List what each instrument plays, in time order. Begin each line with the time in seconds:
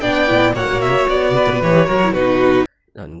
0.00 cello B3, viola D4, violin D5 G5
0.27 viola E4
0.53 cello A#3, viola F#4, violin C#5 F#5
0.81 violin E5
1.08 cello B3, violin D5
1.35 violin B4
1.61 cello E3, viola G4, violin C#5
1.86 cello F#3, viola F#4, violin A#4
2.03 viola E4
2.11 cello B2, viola D#4, violin F#4 B4